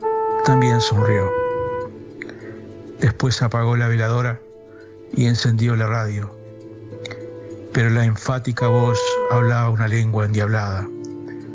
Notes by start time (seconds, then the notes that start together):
0.01 A4
0.97 B4
1.91 A4
8.57 B4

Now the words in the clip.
también sonrió. Después apagó la veladora y encendió la radio pero la enfática voz hablaba una lengua endiablada,